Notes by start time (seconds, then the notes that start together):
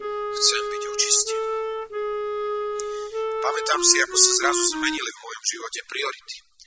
0.00 G#4
1.24 A4
1.90 G#4
3.11 A4
3.73 F4
4.07 F#4
4.39 F4
4.69 D#4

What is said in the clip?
chcem byť. Pamätám si, ako sa zrazu zmenili v mojom živote priority.